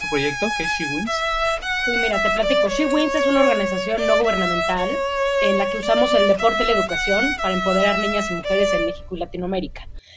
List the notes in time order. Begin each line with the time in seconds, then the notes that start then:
0.00 G#5
1.06 E5
1.61 F#5
2.12 E5
2.42 D5
2.67 C#5
3.97 D5
4.23 E5
4.77 C#5
5.82 D5
6.38 E5
6.88 F#5
7.38 E5
8.43 D5